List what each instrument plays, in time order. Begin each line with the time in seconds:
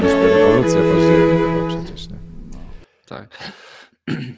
0.00 cello A3, viola C#4, violin A4 C#5
0.33 viola D4
0.60 cello E3, viola E4, violin G#4 B4